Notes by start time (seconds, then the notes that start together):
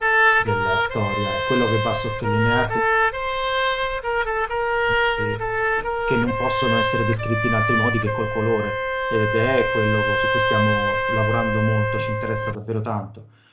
0.00 A4
0.46 A#4
0.89 C5
2.22 A#4
2.69 A4
3.12 C5
4.03 A#4
4.25 A4
4.49 A#4
5.39 A4
5.83 A#4
6.26 C5
7.18 D5
8.05 C5